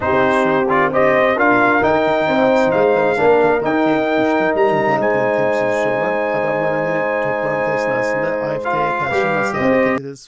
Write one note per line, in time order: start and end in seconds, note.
0.00 1.35 C4
0.00 0.64 D#4
0.00 0.92 G4
0.00 0.69 C5
0.69 0.91 F4
0.69 0.92 D5
0.92 1.36 G4
0.92 1.36 C5
0.92 1.38 D#5
1.35 1.81 D4
1.35 1.81 F4
1.35 2.27 A#4
1.35 1.83 F5
1.81 3.16 D#4
1.81 2.27 D#4
1.81 2.71 G5
2.27 2.72 C4
2.27 3.17 C5
2.71 3.19 G#3
2.71 3.62 F5
3.16 3.64 A#3
3.16 3.61 D4
3.16 4.99 A#4
3.61 8.61 D#4
3.61 4.54 D#4
3.61 4.54 G5
4.54 4.98 G3
4.54 5.00 A#5
4.98 9.07 G#3
4.98 9.06 C5
4.98 8.64 G#5
8.64 9.10 F4
8.64 9.53 F5
9.06 9.56 G3
9.06 9.98 G4
9.06 9.52 B4
9.53 9.98 C4
9.53 9.98 C5
9.53 9.98 D#5